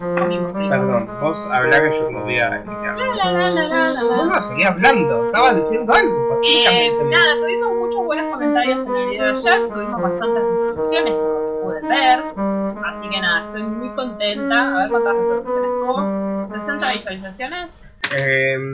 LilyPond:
\new Staff \with { instrumentName = "bassoon" } { \time 4/4 \tempo 4 = 113 f4 g4 gis4 dis4 | gis,4 gis4 f4 c'8 ais8 | gis4 ais4 dis4 ais4~ | ais2.~ ais16 dis'8 d'16~ |
d'16 c'8 b8 c'8 ais8 gis8 f8 ais8.~ | ais16 dis2 dis'4 g8. | gis2. cis'4 | ais4 b4 g4 gis4 | }